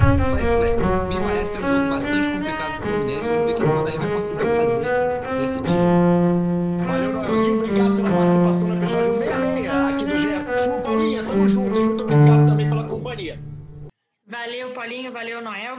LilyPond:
\new Staff \with { instrumentName = "double bass" } { \time 4/4 \tempo 4 = 149 cis'8 c'8 ais4 fis4 gis4 | cis'4 d'4 dis'4 gis4 | ais4 dis4 gis4 ais4 | b4 c'4 f2~ |
f4 c'4 a4 g4 | f2 ais4 c'4 | cis'4 d'4 b4 a4 | g4 a4 d2 | }